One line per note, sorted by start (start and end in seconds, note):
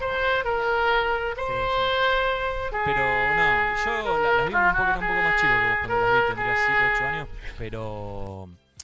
0.00 0.44 C5
0.44 1.35 A#4
1.36 2.72 C5
2.72 4.04 G#4
4.04 4.50 A#4
4.52 4.73 F4
4.73 4.95 F#4
5.00 5.88 G#4
5.88 6.34 A#4
6.36 7.27 G#4